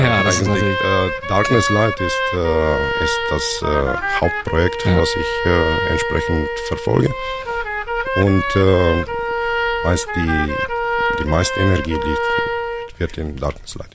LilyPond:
\new Staff \with { instrumentName = "oboe" } { \time 4/4 \tempo 4 = 149 cis''4 c''2 cis''4~ | cis''4 c''4 ais'2~ | ais'4 dis'8 f'8 g'8 gis'8 ais'4~ | ais'1~ |
ais'4. c''4 ais'8 gis'8 ais'8 | c''8 cis''4 c''4 ais'4.~ | ais'4 gis'8 g'8 c''8 ais'4. | c''4. ais'2~ ais'8 | }